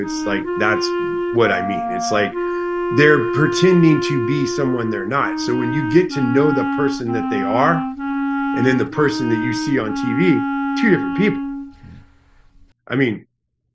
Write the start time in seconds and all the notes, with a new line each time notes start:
0.00 D#4
0.43 F4
1.40 A#3
2.31 F4
5.19 D#4
6.07 C#4
7.03 C4
7.95 C#4
8.90 D#4
9.82 C#4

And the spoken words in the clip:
It's like that's what I mean. It's like they're pretending to be someone they're not. So when you get to know the person that they are, and then the person that you see on TV, two different people. Hmm. I mean,